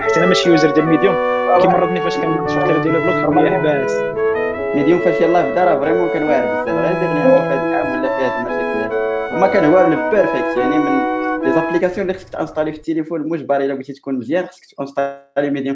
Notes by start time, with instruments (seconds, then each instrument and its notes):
0.00 tuba A3, trombone A4, horn C#5, trumpet E5
0.24 trombone G4
0.42 tuba A#3, trombone F#4, trumpet F#5
0.77 trumpet E5
0.84 tuba B3, horn B4, trumpet D5
1.69 tuba F#3, horn A4, trumpet C#5
2.22 tuba E3
2.44 tuba D3, trumpet D5
2.84 tuba C#3, trombone E4, trumpet E5
3.06 tuba D3
3.27 tuba E3, horn G#4, trumpet B4
3.69 tuba G#3, horn B4
4.12 tuba A3, horn A4, trumpet C#5
4.33 tuba B3, trumpet D#5
4.53 tuba C#4, horn G#4, trumpet E5
4.77 tuba B3
4.96 tuba A3, horn C#5
5.59 tuba G#3
5.82 tuba A3, trumpet F#5
6.25 tuba B3, trombone D#4, horn B4
6.65 tuba E3, trombone E4, trumpet G#5
7.60 tuba E4
7.83 tuba D#4
8.01 tuba C#4, horn C#5, trumpet A5
8.46 tuba B3, horn G#4, trumpet G#5
8.87 tuba A3, horn C#5, trumpet F#5
9.29 tuba B3, trombone D#4, horn B4
9.51 tuba C#4, trombone E4
9.73 tuba D#4, trombone F#4
9.94 tuba B3, trombone D#4
10.15 tuba E4, trombone E4, trumpet G#5
10.56 tuba D#4, trombone F#4, trumpet F#5
11.39 trombone E4, tuba E4, trumpet G#5